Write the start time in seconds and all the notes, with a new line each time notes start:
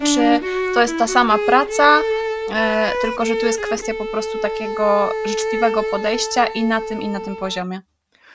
0.00 D4
0.41 F#4
0.86 E4
1.07 F#4
1.28 G#4
1.68 A4
2.54 B4
3.18 A4
3.57 G#4
3.81 A4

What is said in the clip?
Czy to jest ta sama praca, e, tylko że tu jest kwestia po prostu takiego życzliwego podejścia i na tym, i na tym poziomie?